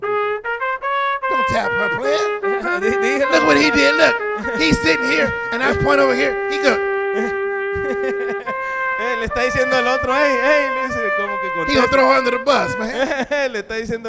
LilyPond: \new Staff \with { instrumentName = "trumpet" } { \time 4/4 \tempo 4 = 149 gis'4 ais'8 c''8 cis''4 c''4 | ais'4 gis'4 g'8 f'8 g'4 | c''4 ais'4. gis'8 ais'4~ | ais'2 g'2~ |
g'1~ | g'4 c''2 d''4~ | d''4 c''2 d''4 | c''2. b'4 | }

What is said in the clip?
people. Don't tap her, player. Look what he did. Look, he's sitting here, and I point over here. He go, Eh, le está diciendo al otro, hey, hey, le dice como que contesta. throw her under the bus, man. le está diciendo